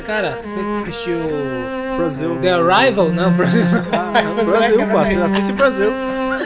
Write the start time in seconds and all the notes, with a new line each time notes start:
0.00 A#3
0.43 G#3
0.86 A#3
1.29 C4
2.15 C3
2.98 F3
3.85 G#3
4.71 G3
5.60 C4